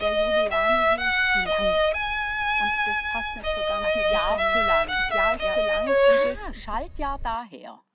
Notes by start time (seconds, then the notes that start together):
0.00 D#5
0.50 E5
0.97 F#5
1.45 D#5
1.94 G#5
3.43 D#5
4.37 E5
4.88 F#5
5.10 E5
5.39 D#5
5.86 C#5